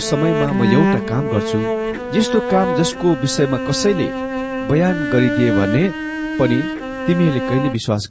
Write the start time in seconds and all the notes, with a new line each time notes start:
0.00 A3
0.49 G3
0.98 A3
1.96 B3
2.93 C4
4.86 D4
5.80 D#4
6.79 C4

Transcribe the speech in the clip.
समयमा म एउटा काम गर्छु यस्तो काम जसको विषयमा कसैले बयान गरिदिए भने पनि तिमीहरूले कहिले विश्वास